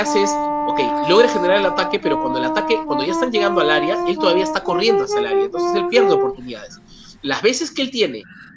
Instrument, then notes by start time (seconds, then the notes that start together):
saxophone
0.00 D4
2.00 D#4
2.84 D4
3.05 E4
3.29 F4
4.13 D#4
4.62 F4
4.83 G4
5.06 G#4
5.25 G4
5.50 F4
5.91 G4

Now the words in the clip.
hace es, ok, logra generar el ataque, pero cuando el ataque, cuando ya están llegando al área, él todavía está corriendo hacia el área, entonces él pierde oportunidades. Las veces que él tiene